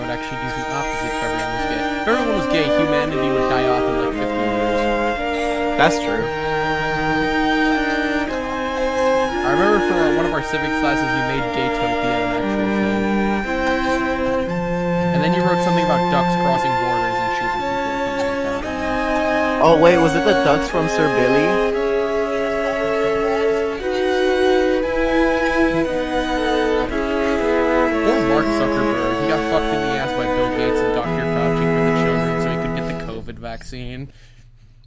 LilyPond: <<
  \new Staff \with { instrumentName = "violin" } { \time 4/4 \tempo 4 = 58 g''2. dis''4 | f''2 g''2 | gis''2 g''4 f''4 | g''2 a''2~ |
a''2 gis''4 fis''4 | gis''4 e''2 fis''4 | gis''4 fis''4 e''2 | fis''2 e''2 | }
  \new Staff \with { instrumentName = "violin" } { \time 4/4 ais'2 d''4 g'4 | c''4 ais'2. | c''4 ais'2.~ | ais'4 c''2.~ |
c''4 cis''4 dis''4 cis''4 | dis''4 cis''2 b'4~ | b'4. a'8 gis'4 cis''4~ | cis''4 b'8 a'8 gis'2 | }
  \new Staff \with { instrumentName = "viola" } { \time 4/4 dis'2 d'4 dis'4~ | dis'4 d'4 dis'2~ | dis'4 f'4 dis'4 d'4~ | d'4 e'4 f'2~ |
f'2 dis'4 cis'4 | gis'2 a'4 fis'4 | e'4 dis'4 e'2~ | e'4 dis'4 b2 | }
  \new Staff \with { instrumentName = "cello" } { \time 4/4 dis'4. d'8 c'8 b8 c'8 ais8 | gis4 ais4 dis4 dis'8 d'8 | c'4 d'4 dis'4 ais4 | g4 c'4 f2 |
f'4 cis'4 c'4 ais4 | c'4 cis'2 dis'4 | e'4 b4 cis'8 b8 a8 gis8 | a4 b4 e2 | }
>>